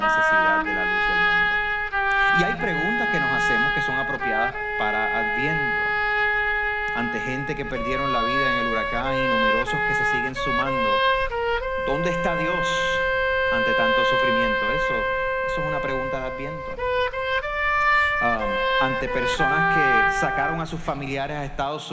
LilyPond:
\new Staff \with { instrumentName = "oboe" } { \time 4/4 \tempo 4 = 93 dis'4 gis'2 g'4 | gis'2~ gis'8 g'8 gis'4~ | gis'1 | cis''2 c''4 gis'4 |
cis''8 c''4 ais'8 c''2~ | c''1~ | c''2 b'8 c''8 d''4~ | d''8 c''4 b'8 g'2 | }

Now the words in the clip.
necesidad de la luz del mundo. Y hay preguntas que nos hacemos que son apropiadas para Adviento ante gente que perdieron la vida en el huracán y numerosos que se siguen sumando. ¿Dónde está Dios ante tanto sufrimiento? Eso, eso es una pregunta de adviento. um, ante personas que sacaron a sus familiares a Estados